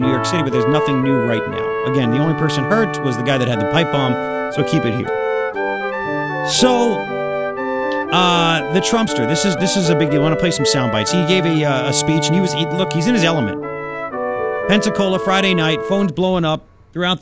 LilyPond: <<
  \new Staff \with { instrumentName = "trumpet" } { \time 4/4 \tempo 4 = 119 a'4 cis''4 b'4 cis''4 | d''2. fis''4~ | fis''4 g''4 fis''4 g''8. a''16~ | a''4 g''2 a''4 |
g''2 fis''4 g''8 fis''8 | e''2 fis''2~ | fis''2. e''4 | d''2 cis''2 | }
  \new Staff \with { instrumentName = "horn" } { \time 4/4 e'4 a'4 b'4 a'4~ | a'2. d''4~ | d''2 c''4 b'8 c''8 | d''8 c''8 b'4 d''4 c''4 |
b'4 a'4 d''2~ | d''4 cis''4 d''4 a'4~ | a'1 | b'2 a'2 | }
  \new Staff \with { instrumentName = "trombone" } { \time 4/4 cis'4 e'2. | fis'2. a'4~ | a'4 g'4 a'4 d'8 g'8~ | g'8 fis'8 d'4 g'2~ |
g'8 fis'8 e'4 a'4 d'8 a'8 | b'4 a'2 d'4~ | d'2. e'4 | fis'4 e'2. | }
  \new Staff \with { instrumentName = "tuba" } { \time 4/4 a,4 a4 gis4 a4 | d2. d'4 | c'4 b4 a4 g4 | d4 g4 b4 c'8 d'8 |
e'8 d'8 cis'4 d'8 cis'8 b8 a8 | g4 a4 d2~ | d2 d'4 cis'4 | b8 a8 gis4 a2 | }
>>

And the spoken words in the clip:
New York City, but there's nothing new right now. Again, the only person hurt was the guy that had the pipe bomb, so keep it here. So, uh, the Trumpster. This is this is a big deal. I want to play some sound bites. He gave a uh, a speech, and he was he, look. He's in his element. Pensacola Friday night, phones blowing up throughout